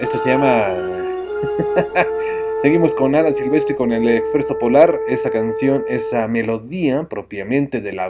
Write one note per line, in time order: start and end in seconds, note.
0.02 0.64 A4
0.64 1.25 F#4
1.25 1.88 G#4
1.89 3.16 A4
3.16 3.79 G#4
3.81 6.29 A4